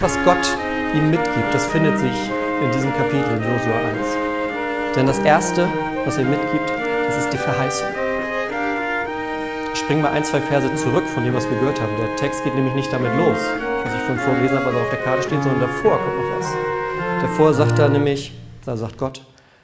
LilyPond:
<<
  \new Staff \with { instrumentName = "trumpet" } { \time 4/4 \tempo 4 = 106 cis''4 dis''4 f''4 dis''8 f''8~ | f''2 dis''4 f''4~ | f''4 g''2 f''4~ | f''4 g''4 dis''4 f''4 |
g''1 | gis''2. f''4 | fis''4 f''4 dis''4 cis''4~ | cis''4 c''2 ais'4 | }
  \new Staff \with { instrumentName = "saxophone" } { \time 4/4 gis'2 ais'2 | c''4 ais'8 gis'8 g'4 c''4 | ais'2~ ais'8 c''16 d''16 c''4 | ais'4 d''4 c''4 ais'4~ |
ais'1 | c''1 | ais'4 gis'8 cis''4 c''8 gis'4 | ais'2 a'4 f'4 | }
  \new Staff \with { instrumentName = "cello" } { \time 4/4 f'4 dis'4 d'4 dis'4~ | dis'4 d'4 dis'2 | d'4 dis'2. | d'4 g'4. gis'8 g'8 f'8 |
dis'1~ | dis'2. f'8 dis'8 | cis'8 dis'8 f'16 fis'16 gis'4 fis'8 f'4 | fis'2 f'8 dis'8 d'4 | }
  \new Staff \with { instrumentName = "double bass" } { \time 4/4 cis'4 c'4 ais8 gis8 g4 | gis4 ais4 c'8 ais8 gis4~ | gis4 g8 f8 dis4 gis4 | ais4 b4 c'4 d'4 |
dis'2. dis4 | gis2. a4 | ais8 c'8 cis'4 gis4 cis4 | fis4 dis4 f4 ais,4 | }
>>